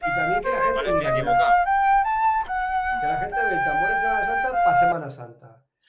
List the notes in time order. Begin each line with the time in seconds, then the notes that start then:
0.01 F5
0.43 C5
0.85 D5
1.02 D#5
1.25 F5
1.65 G5
2.03 A5
2.46 F#5
3.30 G5
4.52 F5